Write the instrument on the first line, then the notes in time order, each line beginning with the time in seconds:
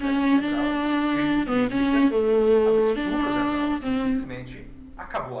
viola
0.00 C#4
0.41 D4
1.46 B3
1.70 C#4
2.10 A3
2.96 D4
3.81 C4